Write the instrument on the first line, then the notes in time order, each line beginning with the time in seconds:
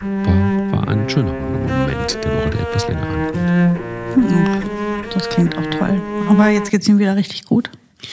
cello
0.01 G3
0.85 C3
1.68 C4
1.89 A#3
2.12 A3
2.53 A#3
2.92 D#3
3.33 F3
3.78 A#2
4.19 G3
4.62 G#3
5.04 A#3
5.47 D#3
5.85 G#3